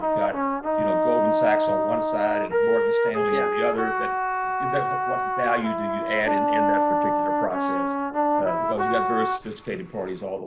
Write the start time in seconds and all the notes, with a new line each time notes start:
0.00 D#4
0.32 C#4
0.63 D#4
2.50 A#4
3.13 G#4
3.77 F#4
5.62 E4
6.24 D4
7.50 C#4
8.13 D4
8.44 E4
8.78 F#4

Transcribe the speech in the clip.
you've got, you know, Goldman Sachs on one side and Morgan Stanley yeah. on the other, that, that what value do you add in, in that particular process? Uh, because you got very sophisticated parties all the